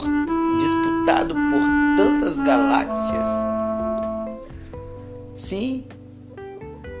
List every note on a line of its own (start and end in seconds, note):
0.00 0.25 D4
0.25 1.29 E4
1.30 2.33 D4
2.33 2.84 C#4
2.84 4.39 A3